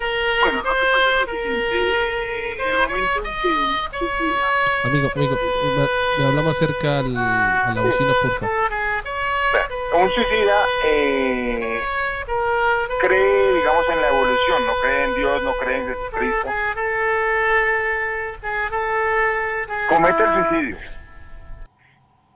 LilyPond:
\new Staff \with { instrumentName = "oboe" } { \time 4/4 \tempo 4 = 93 ais'4 c''4 ais'2 | c''8 cis''8 dis''4 cis''2 | b'2. fis'4 | b'4 a'8 gis'8 cis''4 b'4~ |
b'2 cis''4 ais'4 | b'1~ | b'4 a'8 gis'8 a'2~ | a'8 gis'8 a'4. gis'8 e'4 | }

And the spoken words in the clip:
Bueno, lo que pasa es lo siguiente. eh, en el momento en que un suicida... Amigo, amigo, me, me habla más cerca al- a la bocina, porfa. Bueno, un suicida eh, cree, digamos, en la evolución, no cree en Dios, no cree en Jesucristo. Comete el suicidio.